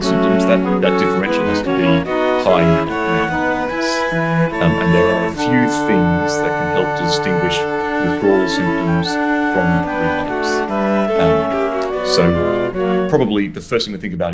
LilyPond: <<
  \new Staff \with { instrumentName = "clarinet" } { \time 4/4 \tempo 4 = 146 fis'4. gis'8 a'4 b'4 | cis''4 dis''4 e''4 fis''4~ | fis''4 gis''2 a''4~ | a''4 fis''2.~ |
fis''1 | a''4. g''8 fis''2 | g''4 fis''4 e''2~ | e''4 d''2 cis''4 | }
  \new Staff \with { instrumentName = "violin" } { \time 4/4 cis'2 fis'4 e'8 dis'8 | cis'4 fis'4 gis'4 cis''4 | b'2. cis''4~ | cis''4 a'2.~ |
a'1~ | a'1 | b'4 fis'4 b'4 a'4 | g'8 fis'4. f'4 fis'4 | }
  \new Staff \with { instrumentName = "saxophone" } { \time 4/4 a4. b8 cis'4 b4 | fis'8 e'8 dis'4 e'2 | dis'4 e'2.~ | e'4 d'2.~ |
d'1 | e'8. d'16 e'4 d'2~ | d'2. cis'4~ | cis'4 fis4 gis4 ais4 | }
  \new Staff \with { instrumentName = "cello" } { \time 4/4 fis2. gis4 | ais4 b4 cis'4 a4 | b4 e'4 e4 a4~ | a4 d2.~ |
d2. d'4 | cis'2 d'4~ d'16 cis'8. | b4 a4 g4 a4 | ais4 b4 b,4 fis4 | }
>>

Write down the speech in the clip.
symptoms, that, that differential has to be high in our, in our minds. Um, and there are a few things that can help to distinguish withdrawal symptoms from relapse. Um, so, probably the first thing to think about